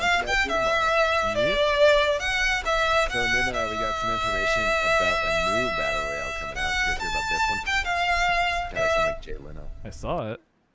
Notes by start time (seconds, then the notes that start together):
0.00 F5
0.26 G5
0.48 E5
1.34 D5
2.19 F#5
2.65 E5
3.09 F#5
3.53 E5
6.55 F#5
6.99 A5
7.66 G5
7.84 F5
8.75 E5